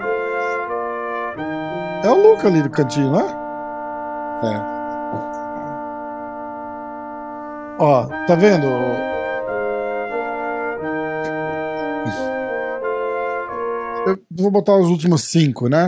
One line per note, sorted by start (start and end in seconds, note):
0.00 0.66 A3
0.00 1.35 F4
0.00 0.65 C5
0.00 0.67 F5
0.65 1.34 A#3
0.65 8.74 A#4
0.65 1.36 D5
1.35 1.69 D#3
1.35 2.70 D#4
1.35 2.70 G5
1.70 2.04 F3
2.04 2.37 G3
2.38 2.69 D#3
2.69 8.08 A#3
2.69 8.09 D4
2.69 8.09 F5
8.08 8.42 D#4
8.08 10.09 D#4
8.08 9.44 G5
8.42 8.76 D4
8.77 9.11 C4
8.77 10.10 C5
9.12 9.46 A#3
9.46 10.11 G#3
9.46 10.81 F5
10.09 10.78 A#3
10.09 10.76 D4
10.09 12.13 A#4
10.78 11.45 D#3
10.78 12.80 D#4
10.78 12.83 G5
11.47 11.79 D#4
11.79 12.12 D4
12.16 12.47 C4
12.16 13.49 C5
12.47 12.80 A#3
12.80 13.47 A3
12.80 14.15 F4
12.80 13.48 F5
13.48 14.15 A#3
13.48 14.15 A#4
13.48 14.15 C#5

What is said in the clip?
É o Luca ali do cantinho, não é? É. Ó, tá vendo? Eu vou botar os últimos cinco, né?